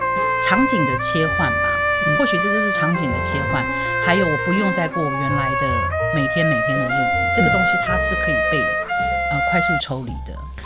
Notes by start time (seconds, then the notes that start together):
0.00 C5
0.98 D5
2.93 C5
4.91 C#5
5.90 D#5
6.89 F5
7.86 D#5
8.88 F5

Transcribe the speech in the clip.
场景的切换吧，嗯或许这就是场景的切换，还有我不用再过原来的每天每天的日子，这个东西它是可以被呃快速抽离的。